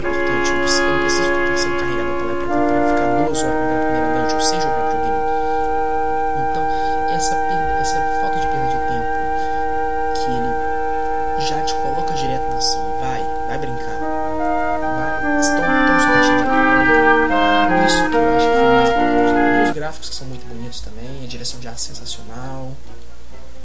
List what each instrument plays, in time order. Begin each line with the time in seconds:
0.00 bassoon C#3, clarinet F4, oboe G#4, flute C#5
2.47 bassoon D4, oboe A#4, flute F5
3.29 clarinet D#4, bassoon D#4, flute G5
4.94 bassoon D#3
13.99 bassoon D#4
14.37 flute F5
14.80 flute G5
15.21 bassoon D4
15.61 bassoon C4, clarinet D4, oboe D5
16.04 bassoon B3
16.43 bassoon C4, clarinet D#4, oboe G4
16.86 bassoon A#3
17.27 bassoon G#3, oboe C5, flute F5
17.66 bassoon F3, oboe G#4, flute G5
17.88 flute G#5
18.11 bassoon A#3, oboe A#4, flute F5
18.51 clarinet C4
18.95 bassoon A#2, clarinet D4
19.34 oboe G#4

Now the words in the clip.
importante, eu não preciso, ficar sendo carregado pra lá e pra cá para ficar duas horas pra entrar na primeira dungeon, sei jogar videogame. Então, essa, perda, essa falta de perda de tempo que ele já te coloca direto na ação, vai, vai brincar, vai, toma, toma sua caixinha de areia, vai brincar. Isso que eu acho que foi o mais importante dele. E os gráficos que são muito bonitos também, a direção de arte sensacional.